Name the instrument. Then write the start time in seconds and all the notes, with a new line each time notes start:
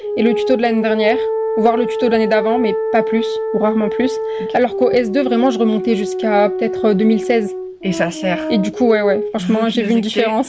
horn
0.00 G#4
0.61 A4
4.68 G4
4.97 F#4
7.80 E4
8.11 D#4
8.72 G#4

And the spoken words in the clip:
et le tuto de l'année dernière, voire le tuto de l'année d'avant, mais pas plus, ou rarement plus. Alors qu'au S2, vraiment, je remontais jusqu'à peut-être euh, 2016. Et ça sert. Et du coup, ouais, ouais, franchement, j'ai vu une différence.